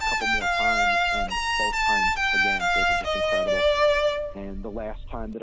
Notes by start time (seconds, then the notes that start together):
0.00 A5
0.21 G5
0.40 F5
1.30 A#5
1.73 A5
2.16 G5
2.59 F5
3.04 D#5
3.46 D5